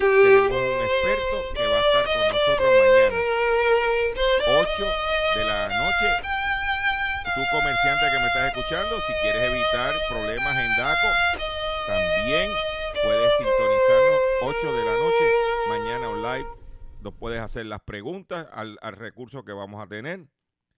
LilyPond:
\new Staff \with { instrumentName = "violin" } { \time 4/4 \tempo 4 = 116 g'4 c''2 d''4 | dis''8 d''8 c''4 ais'2 | c''8 d''8 dis''2 f''4 | g''2 f''2~ |
f''8 dis''2.~ dis''8 | g''4 f''4 dis''2~ | dis''4 d''4 c''2 | ais'1 | }